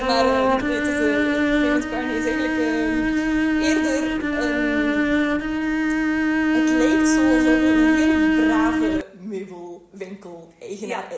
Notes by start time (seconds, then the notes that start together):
0.00 C4
0.60 D4
1.80 D#4
4.20 D4
5.40 D#4